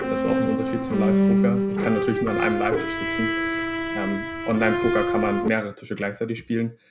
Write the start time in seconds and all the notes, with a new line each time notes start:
0.00 C4
0.90 G3
1.83 G4
2.26 F4
2.74 E4
4.54 F4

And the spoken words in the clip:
Das ist auch ein Unterschied zum Live-Poker. Ich kann natürlich nur an einem Live-Tisch sitzen. Ähm, Online-Poker kann man mehrere Tische gleichzeitig spielen.